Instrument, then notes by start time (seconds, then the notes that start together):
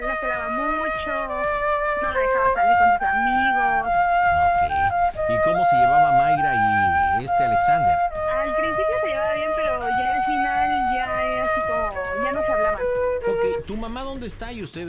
flute
0.01 D#5
1.28 D5
2.14 C5
2.55 F5
2.99 G5
3.83 F5
4.68 G5
4.89 F5
5.15 D#5
5.54 F5
6.36 G5
7.26 F5
8.10 D#5
9.79 F#5
11.06 D#5
11.93 C#5
12.34 D#5
12.78 B4
13.21 A#4